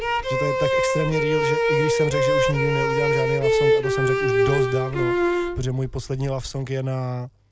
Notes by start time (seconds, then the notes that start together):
0.00 A#4
0.23 C5
1.11 A#4
2.10 C5
2.52 A#4
3.41 A4
3.82 G4
4.93 F4